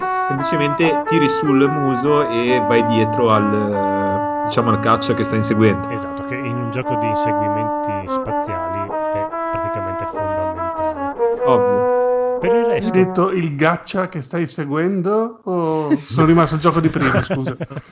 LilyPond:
\new Staff \with { instrumentName = "trombone" } { \time 4/4 \tempo 4 = 145 fis'4 e'4 d'8 a'4 g'8 | fis'4 e'4 d'2 | cis'4 d'2 cis'4~ | cis'1~ |
cis'8 d'2. c'8 | d'8 e'4 dis'4 e'4.~ | e'8 dis'4 e'8 dis'8 cis'8 ais8 b8~ | b2 ais4 fis4 | }